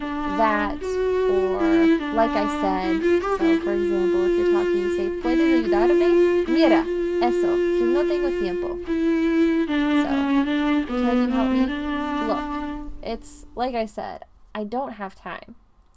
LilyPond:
\new Staff \with { instrumentName = "viola" } { \time 4/4 \tempo 4 = 149 d'2 fis'2 | e'4 d'2 e'8 f'8 | g'8 e'8 f'2.~ | f'4 e'4 f'2 |
e'4 f'2.~ | f'2 e'2 | d'4 cis'4 d'4 b4 | c'4 d'2. | }